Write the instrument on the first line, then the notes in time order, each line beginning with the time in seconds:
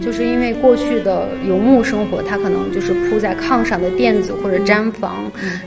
viola
0.00 E4
0.52 D4
1.07 C4
2.15 G4
2.68 F4
3.24 E4
3.73 F#4
4.29 G4